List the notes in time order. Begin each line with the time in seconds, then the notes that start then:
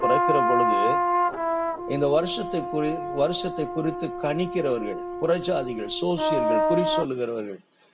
0.00 F4
1.32 E4
1.76 F4
6.16 D#4